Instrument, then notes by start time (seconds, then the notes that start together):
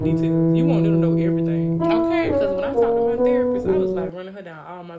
tuba
0.00 E3
1.79 E4
2.29 C#4
2.74 A#3
3.17 B3
3.64 F#3